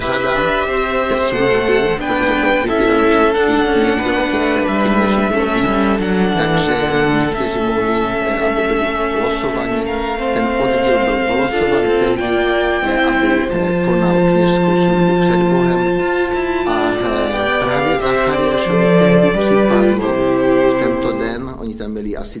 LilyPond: <<
  \new Staff \with { instrumentName = "violin" } { \time 4/4 \tempo 4 = 90 e''2 fis''4 g''4 | e''4 fis''2 e''4~ | e''4 fis''2 e''4~ | e''2~ e''8. f''4~ f''16~ |
f''2~ f''16 g''4.~ g''16~ | g''16 a''2.~ a''8.~ | a''2 g''8 f''8 e''8 d''8~ | d''2 c''2 | }
  \new Staff \with { instrumentName = "violin" } { \time 4/4 b'4 c''2 b'4 | a'2 b'2 | a'1~ | a'2~ a'8. ais'8 c''8.~ |
c''4~ c''16 a'4 d''4 c''8.~ | c''1~ | c''4 d''2 c''4~ | c''4 b'4 g'2 | }
  \new Staff \with { instrumentName = "viola" } { \time 4/4 g'2 a'4 d'4 | e'4 d'2. | cis'4 d'2 cis'4~ | cis'2.~ cis'16 c'8.~ |
c'4~ c'16 f'2 e'8.~ | e'16 f'2.~ f'8.~ | f'2 g'2 | a'4 g'8 f'8 e'2 | }
  \new Staff \with { instrumentName = "cello" } { \time 4/4 e'8 d'8 c'4 a4 b4 | cis'4 d'8 cis'8 b8 a8 g4 | a8 g8 fis8 e8 d4 a4~ | a1~ |
a4~ a16 d'8 c'8 ais4 c'8.~ | c'16 f2.~ f8. | f'8 e'8 d'8 c'8 b4 c'4 | f4 g4 c2 | }
>>